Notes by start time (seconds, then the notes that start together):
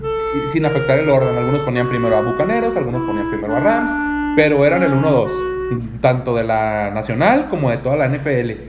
0.00 A4
0.57 A#4
1.16 A4
1.72 F#4
2.89 E4
3.44 D4
4.63 C#4
5.21 F#4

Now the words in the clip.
Sin afectar el orden. Algunos ponían primero a Bucaneros, algunos ponían primero a Rams, pero eran el 1-2, tanto de la nacional como de toda la NFL.